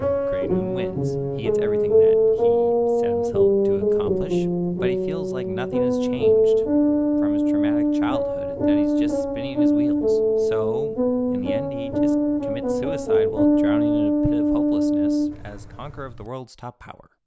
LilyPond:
\new Staff \with { instrumentName = "tuba" } { \time 4/4 \tempo 4 = 126 cis'4 fis4 cis4 gis4 | a4 ais2 g4 | gis8 fis8 f4 fis2 | b4 a4 d'2~ |
d'4 cis'4 d'4 cis'4 | d'4 a2 b4 | cis'4 d'4 cis'8 b8 cis'8 a8 | d'1 | }